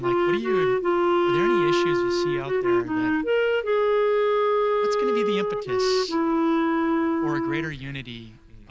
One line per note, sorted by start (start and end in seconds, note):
0.00 0.41 F4
0.41 0.81 F#4
0.81 2.43 F4
2.45 2.62 F#4
2.62 2.82 F4
2.83 3.23 D#4
3.23 3.63 A#4
3.63 5.64 G#4
5.64 6.05 F#4
6.08 7.70 E4